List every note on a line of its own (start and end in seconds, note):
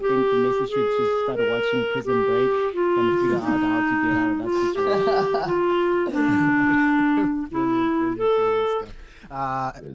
0.00 0.68 G4
0.68 1.34 G#4
1.34 2.02 A#4
2.05 2.73 G4
2.73 3.41 F4
3.41 4.42 D#4
4.42 4.74 F4
4.74 5.42 G4
5.45 6.10 F4
6.10 7.47 D4
7.51 8.16 E4
8.16 8.85 A4